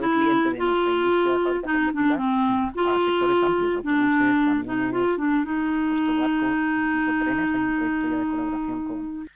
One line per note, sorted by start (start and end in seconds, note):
0.00 0.55 E4
0.57 1.64 F4
1.64 1.91 D#4
1.93 2.16 D4
2.16 2.71 C4
2.74 3.82 F4
3.82 4.64 D4
4.64 4.91 D#4
4.91 5.17 F4
5.17 5.44 D4
5.44 9.26 D#4